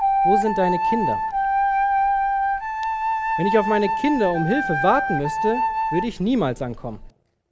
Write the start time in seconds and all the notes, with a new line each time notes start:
0.00 G5
0.44 A5
1.30 G5
2.59 A5
4.34 G5
5.23 A5